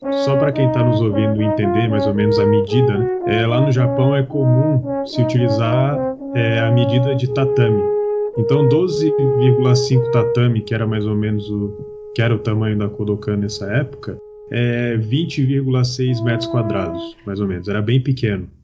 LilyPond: \new Staff \with { instrumentName = "horn" } { \time 4/4 \tempo 4 = 112 cis'4 dis'4 cis'8 dis'8 f'8 cis'8 | ais'4 gis'8 fis'8 f'8 dis'8 cis'4 | dis'4 cis'8 dis'8 cis'8 dis'8 c'8 cis'8~ | cis'4. gis'2 ais'8~ |
ais'8 gis'2 ais'4 gis'8~ | gis'1~ | gis'1~ | gis'2 e'2 | }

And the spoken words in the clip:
Só para quem está nos ouvindo entender mais ou menos a medida, né? é, lá no Japão é comum se utilizar é, a medida de tatame. Então 12,5 tatame, que era mais ou menos o que era o tamanho da Kodokan nessa época, é 20,6 metros quadrados, mais ou menos. Era bem pequeno.